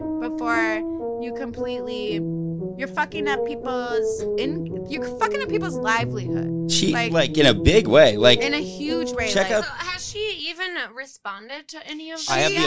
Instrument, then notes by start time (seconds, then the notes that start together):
tuba
0.00 D#4
0.53 E4
0.99 A#3
1.57 B3
2.08 E3
2.58 F#3
3.13 G#3
3.35 A#3
3.63 B3
3.89 A3
4.19 G#3
4.42 E3
4.70 F#3
4.95 B3
5.19 G#3
5.47 E3
5.72 B3
5.99 B2
6.25 E3
7.27 D#3
7.56 E3
7.81 F#3
8.07 G#3
8.35 A#3
8.58 F#3
8.88 B3